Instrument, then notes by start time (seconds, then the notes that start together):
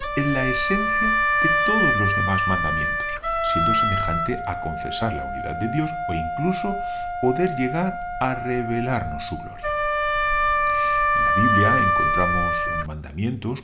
oboe
0.00 D5
3.22 E5
4.29 F5
9.62 D5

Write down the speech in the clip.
en la esencia de todos los demás mandamientos, siendo semejante a confesar la unidad de Dios o incluso poder llegar a revelarnos su gloria. En la Biblia encontramos mandamientos